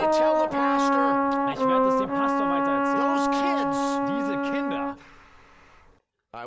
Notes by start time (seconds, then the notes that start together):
0.00 D#4
0.50 C#4
1.56 C4
2.07 C#4